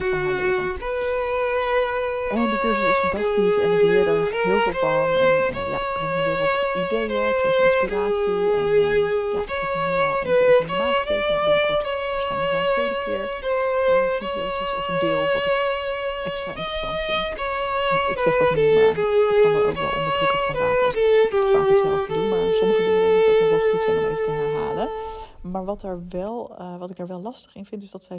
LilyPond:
\new Staff \with { instrumentName = "violin" } { \time 4/4 \tempo 4 = 76 fis'4 b'2 cis''4 | gis'4. ais'8 c''4 cis''4~ | cis''4 c''4 gis'2 | cis''4 b'8 cis''8 d''4 cis''4~ |
cis''4 c''4 cis''2~ | cis''4 dis''4 cis''4 b'8 a'8 | gis'4 cis''4 b'8 a'8 g'4 | a'1 | }